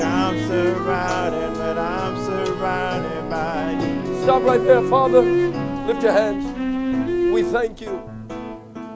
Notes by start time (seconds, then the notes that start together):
0.00 C#4
0.26 D#4
0.51 F4
0.75 G4
1.01 G#4
3.52 C#4
4.04 F#4
5.04 F4
5.52 C#4
6.56 C4
7.06 F4